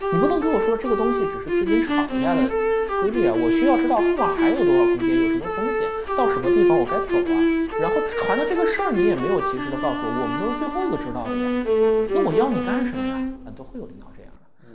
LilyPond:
\new Staff \with { instrumentName = "viola" } { \time 4/4 \tempo 4 = 144 g'4 a'4 g'4. f'8 | e'8 d'8 c'4 a'4 g'8 f'8 | e'4. f'8 g'8 e'8 f'4 | e'4 a'4. g'4 f'8~ |
f'8 g'8 f'8 e'4 a'4 ais'8~ | ais'8 a'8 g'8 f'8 fis'8 g'8 d'4~ | d'2. b4 | a4 g8 a8 b4 c'4 | }